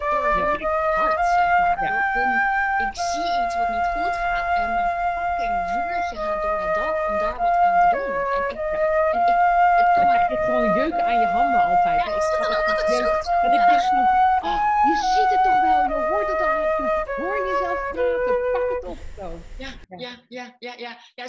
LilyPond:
\new Staff \with { instrumentName = "flute" } { \time 4/4 \tempo 4 = 102 d''4 dis''4 f''4 g''4~ | g''4 f''2.~ | f''2~ f''8 dis''4.~ | dis''8 f''4 cis''4 dis''4 f''8~ |
f''4. dis''4 f''4.~ | f''8 dis''2 f''4 fis''8~ | fis''8 gis''4 fis''4. dis''4~ | dis''4 cis''4. b'4. | }